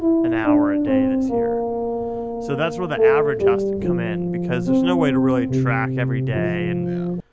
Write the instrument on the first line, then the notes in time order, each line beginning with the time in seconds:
tuba
0.00 E4
0.44 D4
0.86 C4
1.29 A#3
2.96 A3
3.39 G3
3.83 F3
4.66 C4
5.49 C3
6.34 F3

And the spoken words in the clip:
an hour a day this year. So that's where the average has to come in because there's no way to really track every day, and yeah.